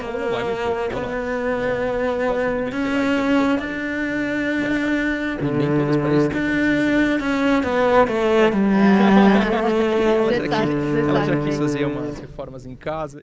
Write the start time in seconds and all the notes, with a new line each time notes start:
0.00 A#3
0.93 B3
2.72 C#4
3.59 D4
5.41 D3
6.33 D4
7.19 C#4
7.63 B3
8.08 A3
8.52 G3
9.43 A3
10.35 D3